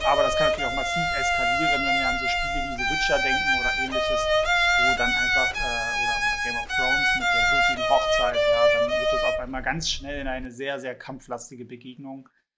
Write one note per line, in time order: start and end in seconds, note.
0.00 0.56 D#5
0.58 2.77 F5
2.77 3.88 G5
3.91 4.45 D#5
4.45 4.97 F5
4.97 5.53 F#5
5.54 6.65 G#5
6.69 7.20 F#5
7.20 7.76 F5
7.76 8.32 D#5
8.33 8.88 D5
8.88 9.43 D#5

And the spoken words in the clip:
Aber das kann natürlich auch massiv eskalieren, wenn wir an so Spiele wie The Witcher denken oder ähnliches. wo dann einfach, äh, oder, oder Game of Thrones mit der blutigen Hochzeit, ja, dann wird es auf einmal ganz schnell in eine sehr, sehr kampflastige Begegnung.